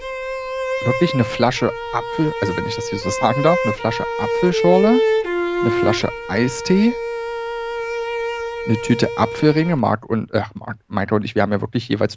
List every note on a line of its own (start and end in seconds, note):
0.00 1.50 C5
1.54 3.02 A#4
3.02 3.77 C5
3.77 4.51 A#4
4.51 5.24 A4
5.24 5.99 F4
6.01 9.76 A#4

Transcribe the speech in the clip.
wirklich eine Flasche Apfel, also wenn ich das hier so sagen darf, eine Flasche Apfelschorle, eine Flasche Eistee, eine Tüte Apfelringe, Marc und, äh, Marc, Maike und ich, wir haben ja wirklich jeweils